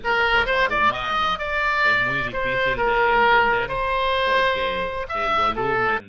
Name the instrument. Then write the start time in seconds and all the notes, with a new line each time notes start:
oboe
0.04 A#4
0.46 C5
0.70 D5
0.93 D#5
1.38 D5
2.32 C5
2.77 A#4
3.68 C5
5.08 E5
5.55 A4